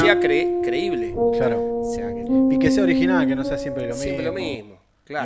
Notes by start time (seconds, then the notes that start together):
0.00 F4
1.15 A#3
2.28 C4
3.41 C#4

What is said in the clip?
que sea cre- creíble. Claro. O sea, que, Y que sea original, que no sea siempre lo Siempre mismo. lo mismo, claro.